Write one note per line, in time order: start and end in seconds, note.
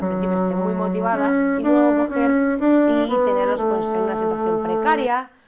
0.00 1.12 F#3
1.12 1.61 C#4
1.62 2.09 D4
2.09 2.59 C#4
2.59 3.08 D4
3.08 3.57 B3
3.57 5.05 A3